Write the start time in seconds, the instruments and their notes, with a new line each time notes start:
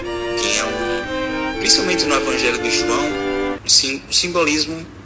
0.00 cello A#3, viola F4, violin D5 A#5
0.53 cello B3, viola G4, violin G5
0.77 viola F4
1.04 cello C4, viola D#4, violin C5
1.29 violin A#4
1.53 cello C#4, viola E4, violin A4
2.56 cello D4, viola F4, violin F5
3.06 cello B3, viola D4, violin G4